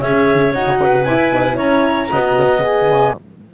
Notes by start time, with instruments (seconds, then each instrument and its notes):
0.00 double bass C#4, horn G#4, clarinet C#5, flute E5
0.53 double bass D#4, horn F#4, flute F#5
0.80 clarinet B4
1.03 double bass E4, horn E4, flute G#5
1.32 horn D#4
1.45 horn E4
1.54 double bass C#4, clarinet C#5, flute A#5
2.10 double bass B3, horn F#4, clarinet D#5
2.60 horn G#4, flute G#5